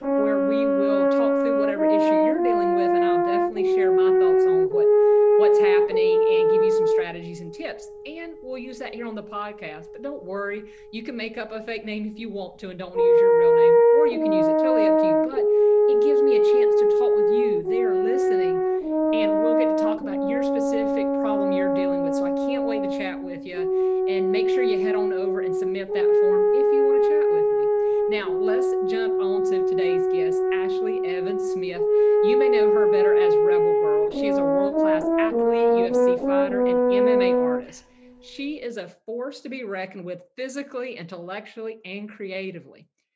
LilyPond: \new Staff \with { instrumentName = "horn" } { \time 4/4 \tempo 4 = 51 cis'4. dis'8 f'4 fis'4 | gis'4 a'4 gis'2~ | gis'2. ais'4 | dis'4 gis'2 fis'4 |
dis'4 cis'2. | fis'2 gis'2 | fis'2. gis'4~ | gis'4 cis'8 dis'16 e'16 ais8 b16 cis'16 b4 | }